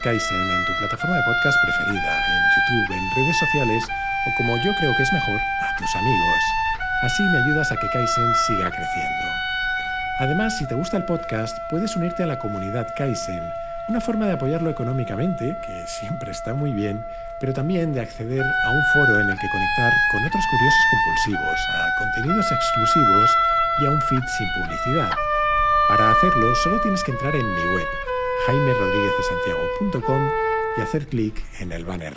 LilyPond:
\new Staff \with { instrumentName = "oboe" } { \time 4/4 \tempo 4 = 62 e''4 f''4 g''4 a''4 | g''2 a''4 fis''4 | e''4 fis''2 e''4~ | e''1~ |
e''2. fis''4 | gis''4 a''4 fis''4 e''4~ | e''4 fis''8 e''8 d''2 | cis''4 b'2 a'4 | }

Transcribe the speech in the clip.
Kaizen en tu plataforma de podcast preferida, en YouTube, en redes sociales o, como yo creo que es mejor, a tus amigos. Así me ayudas a que Kaizen siga creciendo. Además, si te gusta el podcast, puedes unirte a la comunidad Kaizen, una forma de apoyarlo económicamente, que siempre está muy bien, pero también de acceder a un foro en el que conectar con otros curiosos compulsivos, a contenidos exclusivos y a un feed sin publicidad. Para hacerlo, solo tienes que entrar en mi web, jaimerodríguezdesantiago.com y hacer clic en el banner